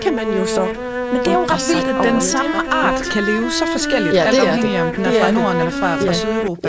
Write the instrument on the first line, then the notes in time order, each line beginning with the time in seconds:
cello
0.00 A3
0.75 B3
1.52 C4
2.28 E4
2.65 C4
3.04 F4
3.42 E4
3.79 D4
4.17 C4
4.55 B3
4.96 A3
5.33 B3
5.70 C#4
6.09 A3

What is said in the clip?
kan man jo så men det er jo ret vildt, at den samme art kan leve så forskelligt, ja, alt afhængig om den er det fra Norden det. eller fra, fra ja, Sydeuropa.